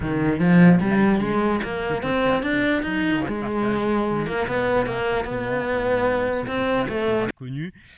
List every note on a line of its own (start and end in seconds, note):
0.01 0.39 D#3
0.39 0.79 F3
0.80 1.20 G3
1.20 1.60 G#3
1.63 2.02 A#3
2.02 2.42 C4
2.42 2.82 D4
2.82 3.23 D#4
3.27 4.26 G#3
4.26 4.46 A#3
4.47 4.86 B3
4.86 5.24 A#3
5.24 6.46 B3
6.46 6.87 C4
6.88 7.29 A3